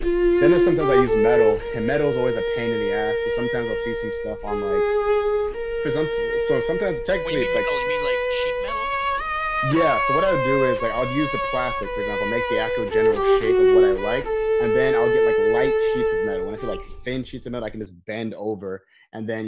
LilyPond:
\new Staff \with { instrumentName = "viola" } { \time 4/4 \tempo 4 = 114 f'4. g'8 a'4 ais'4~ | ais'1~ | ais'8 gis'2 ais'4.~ | ais'4. b'2~ b'8~ |
b'8 cis''4 dis''4 cis''4 c''8~ | c''8 cis''2 b'4.~ | b'8 a'8 g'8 fis'4 b'8 a'4~ | a'2.~ a'8 g'8 | }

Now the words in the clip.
then there's sometimes I use metal, and metal is always a pain in the ass. So sometimes I'll see some stuff on like, for some, so sometimes technically it's like, you mean like sheet metal? Yeah. So what I would do is like I'll use the plastic, for example, make the actual general shape of what I like, and then I'll get like light sheets of metal. When I say like thin sheets of metal, I can just bend over and then